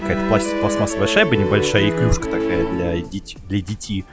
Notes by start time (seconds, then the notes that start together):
0.00 G3 E4 B4 E5
0.44 G#3 D5
0.88 A3 A4 C#5
1.32 D3 F#4 B4
1.72 E3 E4
1.78 G#4
1.95 D4
2.19 A2 C#4 E4 A4